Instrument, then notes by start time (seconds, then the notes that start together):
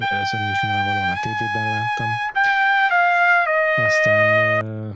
trumpet
0.00 G5
1.15 G#5
2.34 G5
2.90 F5
3.46 D#5